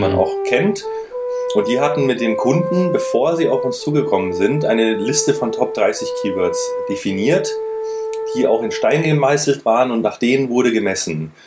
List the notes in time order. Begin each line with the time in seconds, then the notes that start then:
0.00 G4
0.81 A4
1.10 B4
2.16 C5
3.24 B4
3.79 A4
5.95 B4
7.05 A4